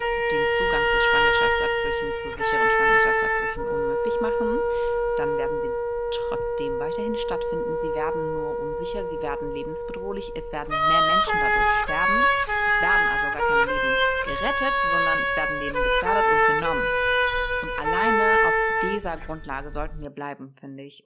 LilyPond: \new Staff \with { instrumentName = "oboe" } { \time 4/4 \tempo 4 = 101 ais'1 | a'2 ais'2~ | ais'1~ | ais'1~ |
ais'2 dis''4 gis'4 | cis''4 gis'4. ais'8 c''4 | cis''2~ cis''8 b'8 a'4 | b'2 a'2 | }